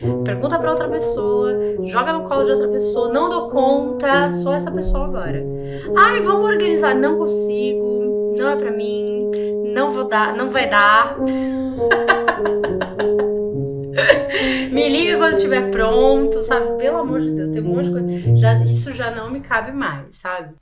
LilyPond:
\new Staff \with { instrumentName = "tuba" } { \time 4/4 \tempo 4 = 102 b,4 b8 ais8 gis4 fis4 | gis4 ais4 b4 f4 | fis4 cis4 gis2~ | gis1~ |
gis2 cis'4 c'4 | ais4 gis8 fis8 gis4 cis4 | cis'8 c'8 ais8 gis8 g4 a4 | ais4 dis4 f4 ais,4 | }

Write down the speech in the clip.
Pergunta para outra pessoa, joga no colo de outra pessoa, não dou conta, sou essa pessoa agora. Ai, vamos organizar, não consigo, não é para mim, não vou dar, não vai dar. me liga quando estiver pronto, sabe? Pelo amor de Deus, tem um monte de coisa. Já, isso já não me cabe mais, sabe?